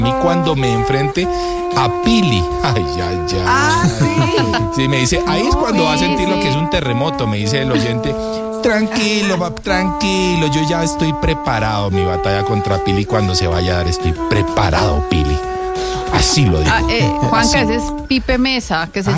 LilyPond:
\new Staff \with { instrumentName = "saxophone" } { \time 4/4 \tempo 4 = 106 c'4 g'4 f'2~ | f'2. e'4~ | e'4 f'4 d'2 | cis'4 a2.~ |
a4 d'2.~ | d'4 g'2 fis'4~ | fis'4 e'4 fis'2~ | fis'4. e'8 d'2 | }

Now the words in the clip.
mí, cuando me enfrente a Pili. Ay, ay, ay. Ah, sí. Sí, me dice, ahí es cuando va a sí, sentir lo que es un terremoto, me dice el oyente. Tranquilo, va, tranquilo, yo ya estoy preparado. Mi batalla contra Pili cuando se vaya a dar, estoy preparado, Pili. Así lo digo. Ah, eh, Juanca, Así. ese es Pipe Mesa, que se Ah,